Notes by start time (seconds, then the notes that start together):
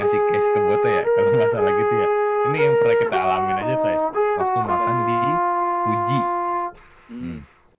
0.00 G#4
1.03 A#4
1.57 G#4
2.57 A#4
3.12 F#4
3.61 D#4
4.14 G#4
4.39 F#4
4.67 F4